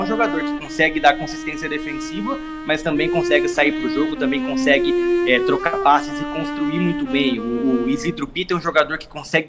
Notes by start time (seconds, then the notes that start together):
0.00 D4
0.63 D#4
2.95 F4
3.56 D#4
4.14 C4
4.74 F4
5.31 F#4
5.59 G4
5.91 D4
7.05 C4
7.36 A#3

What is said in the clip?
é um jogador que consegue dar consistência defensiva, mas também consegue sair para o jogo, também consegue é, trocar passes e construir muito bem. O, o Isidro Pita é um jogador que consegue